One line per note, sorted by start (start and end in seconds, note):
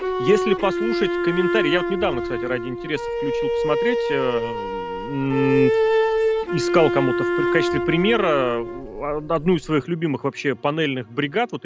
0.00 0.59 F#4
0.60 2.93 F4
2.93 5.28 A#4
5.28 6.46 A4
6.46 8.81 F4